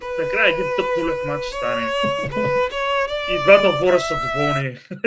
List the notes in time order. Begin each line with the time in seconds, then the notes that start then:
0.01 B4
1.51 C#5
2.31 B4
2.71 C#5
3.07 D5
3.87 E5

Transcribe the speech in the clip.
Накрая един тъп нулев матч ще стане. И двата отбора ще са доволни,